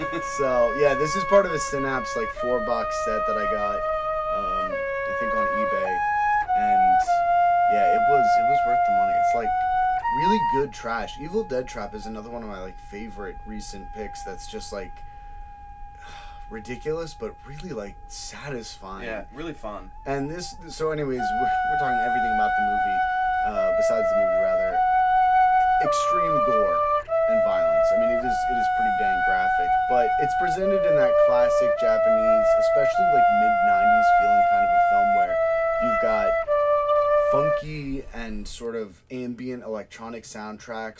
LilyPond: \new Staff \with { instrumentName = "flute" } { \time 4/4 \tempo 4 = 51 cis''2 dis''2 | cis''4 gis''8 fis''8 f''2 | fis''8 ais''8 gis''2.~ | gis''1~ |
gis''2 fis''2 | e''4 fis''4 d''4 e''4 | fis''2 d''4 e''4 | f''2 e''4 d''4 | }